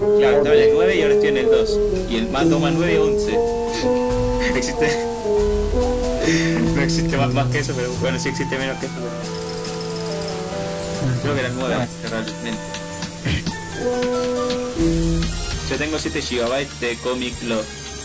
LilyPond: \new Staff \with { instrumentName = "tuba" } { \time 4/4 \tempo 4 = 126 gis4 a4 gis4 a8 gis8 | fis4 e4 gis4 ais4 | b2 ais4 gis4 | b4 e2 b,4 |
e1~ | e1~ | e1~ | e4 b2 e4 | }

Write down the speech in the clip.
Claro, estaba en el Ok. 9 y ahora estoy en el 2. Y el más toma 9 y 11. Existe. no existe más, más que eso, pero bueno, sí existe menos que eso. Pero... Creo que eran 9 realmente. Yo tengo 7 GB de Comic Log.